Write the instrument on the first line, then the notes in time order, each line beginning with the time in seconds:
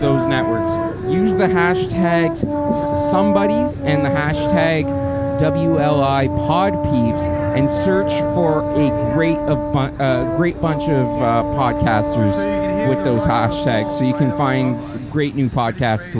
horn
0.00 E4
0.95 F#4
1.89 E4
2.37 D4
3.76 C#4
4.26 D4
4.71 C#4
6.15 D4
10.02 E4
10.55 D4